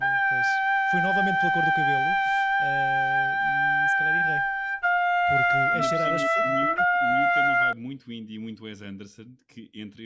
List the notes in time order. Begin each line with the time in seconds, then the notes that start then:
0.00 G5
4.82 F5
5.79 E5
6.76 F5